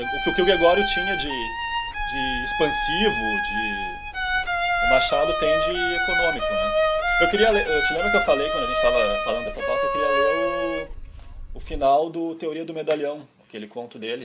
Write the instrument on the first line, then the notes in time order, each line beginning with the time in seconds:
violin
0.00 G5
1.28 A#5
1.93 G#5
4.13 F#5
4.46 F5
5.09 D#5
5.74 F#5
6.39 D#5
7.01 F5
7.34 F#5
7.52 G#5
7.66 F#5
7.98 F5
8.27 D#5
9.59 C#5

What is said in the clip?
O, que- o Gregório tinha de, de expansivo, de. O Machado tem de econômico, né? Eu queria ler, eu te lembra que eu falei quando a gente estava falando dessa pauta, eu queria ler o, o final do Teoria do Medalhão, aquele conto dele.